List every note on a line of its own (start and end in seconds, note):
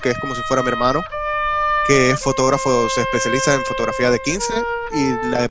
0.00 1.09 D#5
1.10 2.19 D5
2.21 4.37 C5
4.37 4.90 A#4
4.90 5.44 A4